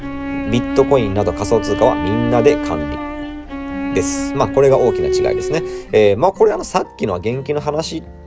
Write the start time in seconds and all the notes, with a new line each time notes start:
0.00 C#4
1.15 D4
3.48 C#4
4.67 F#4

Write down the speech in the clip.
ビットコインなど仮想通貨はみんなで管理。です。まあ、これが大きな違いですね。えー、まあ、これあの、さっきの現金の話